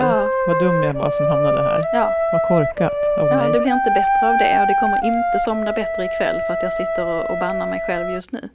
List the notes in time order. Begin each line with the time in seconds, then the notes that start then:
0.00 C5
0.93 D5
1.81 E5
2.75 D5
3.65 G5
5.01 F5
5.48 E5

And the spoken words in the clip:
Ja. Vad dum jag var som hamnade här. Ja, Vad korkat av ja, mig. det blir inte bättre av det och det kommer inte somna bättre ikväll för att jag sitter och, och bannar mig själv just nu.